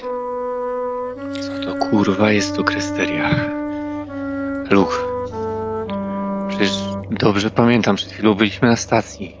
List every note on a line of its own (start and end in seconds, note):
0.00 1.15 B3
1.15 2.33 C#4
2.34 4.07 D4
4.07 4.66 C#4
4.68 5.27 B3
5.30 5.86 A3
5.86 7.03 G3